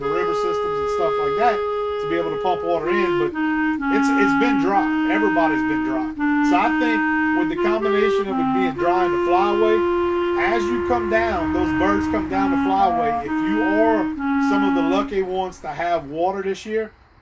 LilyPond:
\new Staff \with { instrumentName = "clarinet" } { \time 4/4 \tempo 4 = 127 gis'1~ | gis'2 f'4 dis'4 | cis'2 dis'2~ | dis'4 d'4 dis'2 |
f'8 g'4 c'4 f'4.~ | f'1 | dis'2 cis'4 ais4 | dis'2 cis'2 | }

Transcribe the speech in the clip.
the river systems and stuff like that to be able to pump water in. But it's it's been dry. Everybody's been dry. So I think with the combination of it being dry and the flyway, as you come down, those birds come down the flyway. If you are some of the lucky ones to have water this year,